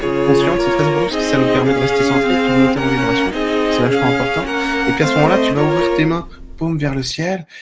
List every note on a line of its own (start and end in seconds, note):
0.00 0.55 C#3
0.00 1.07 F4
0.00 0.56 G#4
0.00 1.11 C#5
0.55 1.10 A#3
0.55 1.11 A#4
1.07 1.66 C4
1.07 1.63 D#4
1.07 2.75 G#4
1.07 1.65 D#5
1.65 2.22 C#4
1.65 2.76 F5
2.22 2.76 C4
2.22 2.77 C4
2.75 3.33 A#3
2.75 3.30 C#4
2.75 3.30 A#4
2.75 3.31 F#5
3.30 3.86 C4
3.30 3.86 D#4
3.30 4.44 G#4
3.30 3.89 D#5
3.86 4.42 C#4
3.86 4.99 C#4
3.86 4.45 F5
4.45 5.00 A#3
4.45 5.00 A#4
4.45 4.99 F#5
4.99 5.55 A3
4.99 5.55 C4
4.99 5.55 C5
4.99 5.27 F5
5.27 5.55 D#5
5.55 6.11 A#3
5.55 6.11 F4
5.55 6.10 A#4
5.55 6.11 C#5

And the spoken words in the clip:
consciente, c'est très important parce que ça nous permet de rester centré puis de monter en vibration. C'est vachement important. Et puis à ce moment-là, tu vas ouvrir tes mains paume vers le ciel